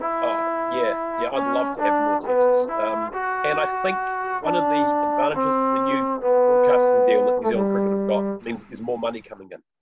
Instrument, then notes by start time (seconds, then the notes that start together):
trombone
0.00 E4
1.33 C#4
1.78 D4
2.26 B3
2.68 E4
3.13 F#4
4.43 D4
5.34 C4
6.20 B3
7.41 A3
7.52 G3